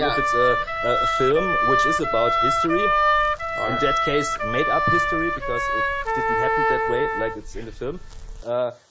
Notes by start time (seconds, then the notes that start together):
0.00 D5
0.66 E5
1.34 D5
2.02 E5
2.68 D5
3.38 E5
4.38 D5
5.40 C#5
6.05 A4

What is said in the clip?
Yeah. if it's a, a film which is about history in that case made up history because it didn't happen that way like it's in the film uh,